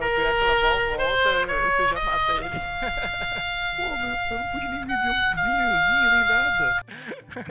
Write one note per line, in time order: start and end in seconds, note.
0.00 0.98 A#4
0.98 1.46 C5
1.47 1.94 C#5
1.94 2.41 D#5
2.41 4.85 F5
4.88 5.36 F#5
5.36 6.82 F5